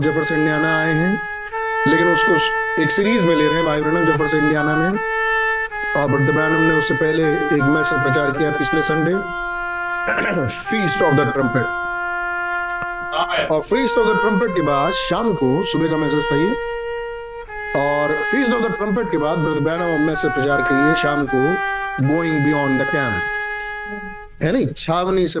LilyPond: \new Staff \with { instrumentName = "oboe" } { \time 4/4 \tempo 4 = 79 gis'2 a'2 | b'4 a'8 gis'8 fis'8 a'4 gis'8 | a'4. g'8 f'4 g'4 | f'2 g'4 f'4~ |
f'2 ais'4 c''4 | ais'2. gis'4~ | gis'4 ais'4 gis'8 fis'8 f'4 | g'4 gis'2. | }